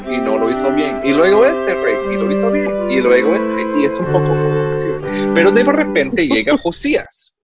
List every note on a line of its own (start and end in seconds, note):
0.00 0.50 C4
0.00 1.04 C4
0.00 1.01 G4
0.00 2.03 E5
0.52 1.02 D4
1.01 2.01 C4
1.01 2.77 G4
1.01 2.51 C5
2.01 3.00 G3
2.01 3.03 D5
2.52 4.02 B4
2.77 3.02 F4
3.00 4.00 A3
3.00 4.01 E4
3.00 5.01 C5
4.01 5.04 D3
4.01 5.01 F#4
4.01 5.00 A4
5.00 6.05 G3
5.00 6.03 D4
5.00 6.00 G4
5.00 6.01 B4